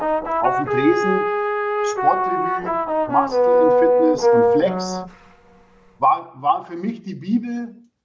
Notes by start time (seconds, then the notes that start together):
0.00 D#4
0.25 E4
0.44 F#4
0.66 G#4
1.96 F#4
2.65 E4
2.87 D#4
3.09 C#4
3.29 B3
4.20 A#3
4.63 F#3